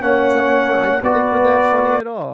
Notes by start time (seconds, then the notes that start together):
0.00 A#3 C#4 C#5 F#5
1.01 B3 F#4 B4 D5